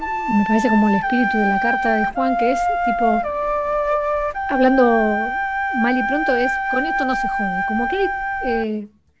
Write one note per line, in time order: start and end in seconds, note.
0.00 1.02 A5
1.02 2.11 G5
2.14 3.23 F5
3.23 4.32 D5
4.33 8.64 G5